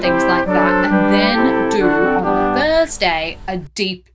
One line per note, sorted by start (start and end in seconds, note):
0.00 0.44 C3
0.00 0.46 E4
0.00 0.46 G4
0.00 0.45 C5
0.45 0.89 F#3
0.45 1.32 D4
0.45 0.89 A4
0.45 0.65 D5
0.65 0.87 C5
0.89 1.34 G3
0.89 1.77 G4
0.89 1.32 B4
1.32 1.79 C3
1.32 1.76 E4
1.32 2.21 A4
1.76 2.23 D3
1.76 1.98 D4
1.76 2.22 F#4
1.99 2.21 C4
2.21 2.67 G2
2.21 2.66 B3
2.21 2.66 D4
2.21 2.65 G4